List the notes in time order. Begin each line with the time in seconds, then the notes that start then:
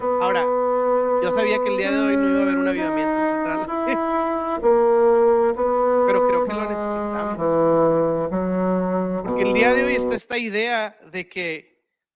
0.00 B3
1.83 C#4
2.76 D#4
3.67 E4
4.62 A#3
5.56 B3
6.46 G#3
7.36 E3
8.30 F#3
9.23 B2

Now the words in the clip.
Ahora, yo sabía que el día de hoy no iba a haber un avivamiento en Central Este, pero creo que lo necesitamos. Porque el día de hoy está esta idea de que